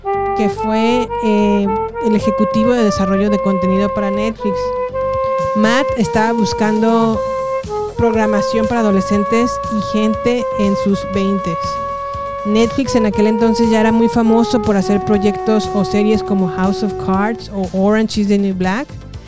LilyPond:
\new Staff \with { instrumentName = "saxophone" } { \time 4/4 \tempo 4 = 110 g'4 a'4 ais'4 a'8 ais'8 | c''4 d''4 c''2 | b'4 c''2 ais'4~ | ais'4 c''4 gis'8 ais'8 c''4 |
cis''2. c''4 | cis''2.~ cis''8 b'8 | ais'2 gis'4 fis'4~ | fis'1 | }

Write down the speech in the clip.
que fue eh, el ejecutivo de desarrollo de contenido para Netflix. Matt estaba buscando programación para adolescentes y gente en sus 20s. Netflix en aquel entonces ya era muy famoso por hacer proyectos o series como House of Cards o Orange is the New Black.